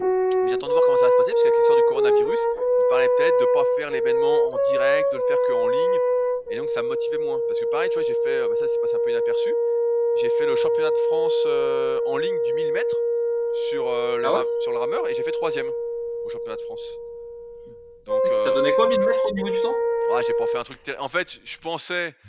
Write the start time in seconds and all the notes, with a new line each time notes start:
0.00 F#4
0.66 B4
1.30 A#4
1.94 G#4
2.24 A#4
2.57 B4
3.89 A#4
4.52 C#5
5.14 B4
6.46 A#4
18.07 C5
19.37 A#4